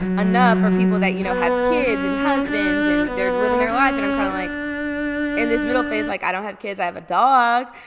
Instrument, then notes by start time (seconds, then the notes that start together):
cello
0.00 F#3
1.23 B3
1.85 C#4
2.47 D4
3.07 B3
3.69 C#4
4.30 D4